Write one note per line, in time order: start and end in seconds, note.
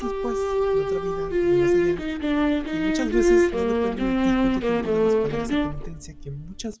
0.00 1.30 G4
1.30 1.97 F4
1.98 2.20 D#4
2.20 2.65 D4
2.65 3.09 D#4
3.10 3.52 F4
3.52 3.96 A#3
3.98 4.61 C4
4.61 4.83 A#3
4.84 5.28 A3
5.31 5.49 A#3
5.49 5.71 D4